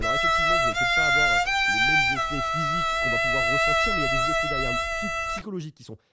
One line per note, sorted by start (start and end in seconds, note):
0.02 0.74 E5
0.74 1.45 F5
1.45 2.15 G5
2.15 5.40 E5